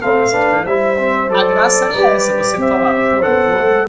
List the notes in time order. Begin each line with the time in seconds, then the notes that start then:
0.00 A3 C4 A4 F5
0.30 D4 B4
0.65 G3 E4 C5 E5
0.97 C4
1.29 F#3 A4 D5
1.93 G3 G4 B4
2.57 C4 C5 E5
3.21 B3 A4 F#5
3.57 A3